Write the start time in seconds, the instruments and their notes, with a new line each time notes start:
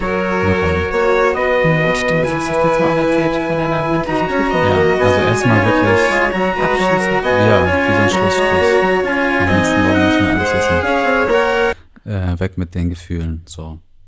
0.00 bassoon F#3, cello F#4, violin A#4, trumpet C#5
0.91 bassoon A#3, violin C#5
1.34 bassoon B3, violin B4, trumpet D#5
1.82 bassoon B2
2.23 bassoon E3, cello E4, trumpet G#5
3.62 bassoon E4
4.06 bassoon D#4, cello F#4, trumpet A#5
4.27 bassoon C#4, violin C#5
4.50 bassoon B3, violin D#5
4.74 bassoon A#3
4.97 bassoon B3, trumpet G#5
5.19 bassoon G#3
5.40 bassoon C#4, cello F4, violin C#5
5.63 bassoon B3, cello D#4
5.84 bassoon A#3, cello F4
6.09 bassoon G#3
6.31 bassoon F#3, cello F#4, trumpet A#5
6.55 bassoon G#3, violin B4
6.78 bassoon F#3, violin C#5
6.99 violin A#4
7.21 bassoon B3, violin D#5, trumpet G#5
7.65 bassoon C#4, cello F4, violin C#5
8.11 bassoon F#3, cello F#4, trumpet A#5
8.36 bassoon G#3
8.58 bassoon A#3
8.81 bassoon F#3
9.02 bassoon C#4, cello F4, trumpet G#5
9.46 bassoon C4, cello D#4, violin D#5
9.93 trumpet F#5
10.35 bassoon G#3, cello G#4, violin C5
10.82 bassoon C#4, violin C#5, trumpet F5
11.04 bassoon C4
11.27 bassoon A#3, cello A#4, trumpet F#5